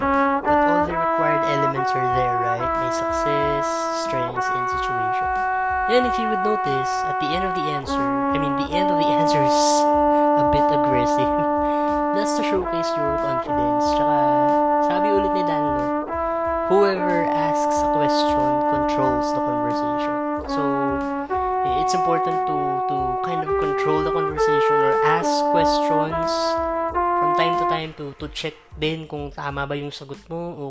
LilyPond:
\new Staff \with { instrumentName = "trombone" } { \time 4/4 \tempo 4 = 69 cis'8 d'8 e'4 fis'4 e'4~ | e'4 fis'2.~ | fis'4 cis'4 d'2~ | d'2~ d'8 e'4 d'8~ |
d'2~ d'8 e'4 d'8~ | d'2.~ d'8 cis'8~ | cis'8 fis'2~ fis'8 g'4 | a'4 d'4 e'4 f'4 | }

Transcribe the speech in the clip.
But all the required elements are there, right? May success, strengths, and situation. And if you would notice, at the end of the answer, I mean, the end of the answer is a bit aggressive. That's to showcase your confidence. Tsaka, sabi ulit ni Danlo, whoever asks a question controls the conversation. So, it's important to to kind of control the conversation or ask questions from time to time to to check din kung tama ba yung sagot mo o